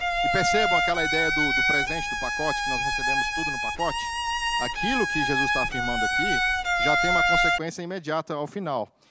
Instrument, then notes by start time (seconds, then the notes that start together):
violin
0.00 F5
0.94 F#5
1.86 G#5
3.78 A#5
4.74 G#5
5.71 F#5
6.64 F5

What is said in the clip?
E percebam aquela ideia do, do presente, do pacote, que nós recebemos tudo no pacote? Aquilo que Jesus está afirmando aqui já tem uma consequência imediata ao final